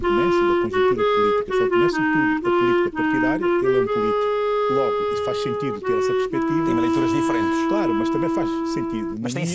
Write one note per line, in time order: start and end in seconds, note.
0.01 0.70 F4
0.70 0.94 F#4
0.95 1.43 G#4
1.48 1.69 F#4
1.69 1.91 F4
1.91 2.40 D#4
2.41 2.89 F4
2.92 3.39 D#4
3.39 3.62 F4
3.62 3.85 G4
3.85 5.79 G#4
5.81 6.29 F#4
6.30 9.17 E4